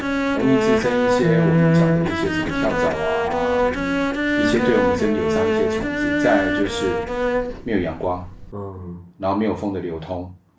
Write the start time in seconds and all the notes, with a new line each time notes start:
0.00 C#4
0.40 A3
0.82 B3
1.22 E3
2.09 E4
2.26 D#4
2.49 C#4
2.70 B3
2.91 A#3
3.31 B3
3.74 C#4
4.14 D4
4.57 B3
4.98 A3
5.81 D4
6.66 A#3
7.07 B3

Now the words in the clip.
容易滋生一些我们讲的一些什么跳蚤啊，一些对我们身体有伤一些虫子。再来就是没有阳光，嗯，然后没有风的流通，